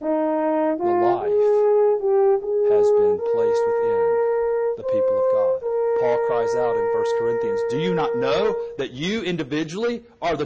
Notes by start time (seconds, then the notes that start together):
0.01 D#4
0.78 F4
1.20 G#4
2.00 G4
2.41 G#4
3.18 A#4
4.81 C5
5.61 A#4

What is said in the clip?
the life has been placed within the people of God. Paul cries out in 1 Corinthians, Do you not know that you individually are the